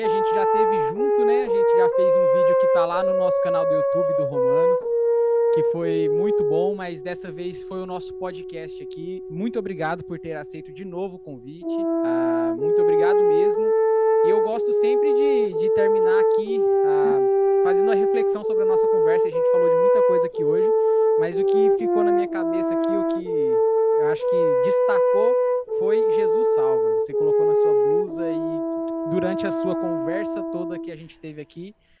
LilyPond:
\new Staff \with { instrumentName = "horn" } { \time 4/4 \tempo 4 = 62 a'4 gis'8 ais'8 c''4 cis''4~ | cis''8 b'8 ais'4 gis'4 fis'4~ | fis'1 | e'4 gis'4 a'4 gis'4 |
a'4 g'2 a'4 | b'4 a'4 g'8 f'8 e'4 | a'4 b'4. a'4. | gis'4 e'2. | }